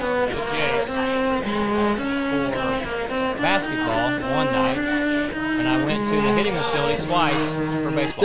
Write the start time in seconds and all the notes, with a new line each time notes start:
0.00 B3
0.32 A#3
0.87 C4
1.43 G#3
1.97 C#4
2.55 C4
2.84 A#3
3.09 C4
3.37 D4
3.63 D#4
3.94 D4
4.21 C4
4.74 D4
5.32 D#4
5.89 G#3
6.44 A#3
6.98 D#3